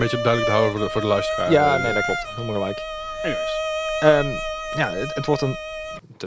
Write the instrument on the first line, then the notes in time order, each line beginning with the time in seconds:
violin
0.00 D5
0.76 D#5
1.51 F5
2.24 D#5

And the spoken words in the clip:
beetje duidelijk te houden voor de, voor de luisteraar. Ja, Eh, nee, dat klopt. Helemaal gelijk. Anyways. Ehm, ja, het, het wordt een de